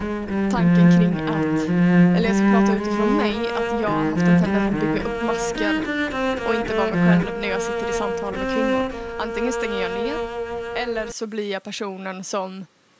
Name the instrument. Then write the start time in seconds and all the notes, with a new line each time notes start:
cello
0.00 G#3
0.28 G3
0.56 F3
1.11 D#3
1.67 F3
2.24 G3
2.77 G#3
3.31 A#3
3.88 D#3
4.15 F3
4.45 G3
4.72 D#3
5.02 A#3
5.55 D#4
5.85 D4
6.11 C4
6.37 A#3
6.67 A3
6.93 F3
7.22 A#3
8.35 C4
8.90 A#3